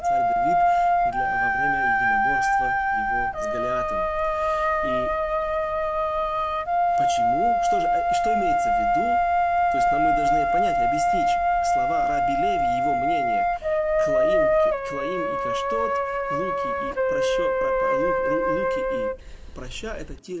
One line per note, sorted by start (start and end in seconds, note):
0.00 1.11 F5
1.11 3.33 G5
3.33 6.65 D#5
6.65 13.59 F5
13.61 14.71 D#5
14.71 16.93 C#5
16.95 19.17 C5